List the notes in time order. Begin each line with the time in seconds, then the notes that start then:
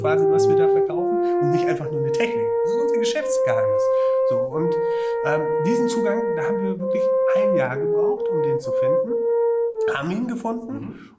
0.00 G4
0.88 F4
1.82 A#4
3.19 C5
4.51 A#4
6.79 C5
7.71 G#4
8.16 A#4
8.62 C5
9.07 A#4
9.75 A4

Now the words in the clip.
quasi, was wir da verkaufen. Und nicht einfach nur eine Technik. Das ist unser Geschäftsgeheimnis. So, und ähm, diesen Zugang, da haben wir wirklich ein Jahr gebraucht, um den zu finden haben ihn gefunden mhm.